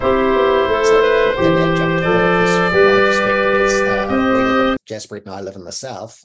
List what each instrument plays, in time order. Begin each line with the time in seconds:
0.00 tuba C4, trombone E4, clarinet G4, oboe C5
0.35 tuba B3
0.67 tuba A3, clarinet A4
1.02 clarinet B4
1.36 tuba E3, trombone G4, clarinet C5
2.01 tuba F3, trombone A4, oboe D5
2.71 tuba G3, trombone G4, clarinet B4
4.08 tuba C4, clarinet C5, oboe D#5